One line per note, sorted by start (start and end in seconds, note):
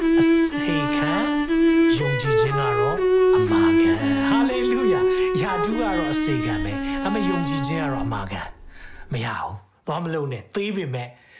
0.00 0.50 E4
0.51 1.47 D4
1.47 1.97 E4
1.99 2.24 B4
2.24 2.49 A4
2.49 2.97 G#4
2.97 3.46 F#4
3.48 3.97 E4
3.98 4.48 C#4
4.50 5.47 F#4
5.47 5.70 G#4
5.70 6.69 D#4
6.69 8.18 C#4